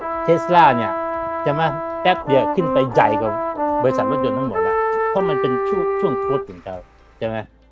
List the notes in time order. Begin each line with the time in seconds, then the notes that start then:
0.00 E4
2.26 D4
2.57 C4
2.92 D4
3.24 E4
3.56 D4
3.86 C4
4.53 A4
5.17 G4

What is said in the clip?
เทสลาเนี่ยจะมาแป๊บเดียวขึ้นไปใหญ่กว่าบริษัทรถยนต์ทั้งหมดละเพราะมันเป็นช่วงช่วงโกลดของเขาใช่ไหม